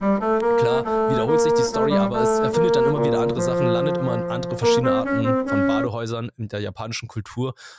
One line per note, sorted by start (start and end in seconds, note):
0.00 0.20 G3
0.20 0.40 A3
0.40 0.82 A#3
0.84 1.26 A3
1.26 1.68 A#3
1.72 1.88 A3
1.88 2.09 G3
2.13 2.52 A3
2.52 2.94 A#3
2.94 3.36 A#2
3.36 4.61 F3
4.61 4.82 A#3
4.82 5.03 C4
5.04 5.23 C#4
5.23 5.44 C4
5.45 5.87 C#4